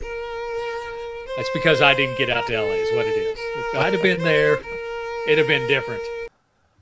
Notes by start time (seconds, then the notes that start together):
0.02 A#4
1.26 C5
2.29 A#4
2.51 A4
3.35 A#4
4.17 C5
4.62 A#4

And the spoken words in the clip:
That's because I didn't get out to LA. Is what it is. If I'd have been there, it'd have been different.